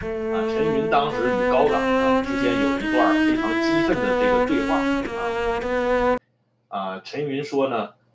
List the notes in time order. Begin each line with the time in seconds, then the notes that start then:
0.01 A3
1.10 B3
1.69 C4
2.24 C#4
2.80 D#4
3.35 E4
3.93 B3
4.47 C#4
5.05 A#3
5.62 B3